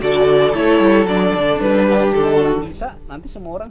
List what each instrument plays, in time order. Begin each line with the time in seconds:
0.00 cello D3, viola F#4, violin A4 D5
0.53 cello A3, viola E4, violin C#5
0.79 cello G3
1.05 cello F#3, viola D4, violin D5
1.34 cello D3
1.59 cello G3, violin B4
1.85 violin G4
2.12 cello D3, violin A4
2.36 violin F#4